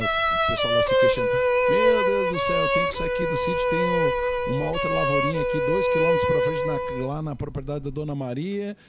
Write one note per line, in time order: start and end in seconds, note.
0.00 0.57 E5
0.57 0.87 D5
0.87 1.14 C5
1.14 2.33 B4
2.33 2.92 C#5
2.94 4.72 B4
4.73 5.33 C#5
5.33 7.11 B4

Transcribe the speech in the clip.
O pessoal lá se queixando: Meu Deus do céu, tem que sair aqui do sítio, tem uma outra lavourinha aqui, dois quilômetros para frente, na, lá na propriedade da Dona Maria,